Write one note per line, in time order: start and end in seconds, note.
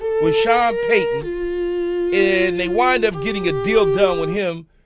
0.00 0.60 A4
0.60 1.22 A#4
1.22 3.09 F4
3.12 4.37 G4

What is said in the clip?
with Sean Payton, and they wind up getting a deal done with him